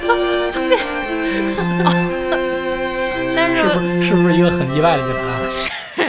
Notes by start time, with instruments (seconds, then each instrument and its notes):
0.00 cello A#3, viola F4, violin D5 G5
0.52 cello C4, viola E4, violin C5
0.76 cello A#3, viola D4
1.04 cello A3, viola E4
1.30 cello G3
1.55 cello F3, viola F4, violin A5
2.09 cello C4, violin G5
3.11 cello C3, viola E4
3.64 cello F3, viola F4, violin A5
4.66 cello C4, viola G4, violin E5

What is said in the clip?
这但是不是是不是一个很意外的一个答案？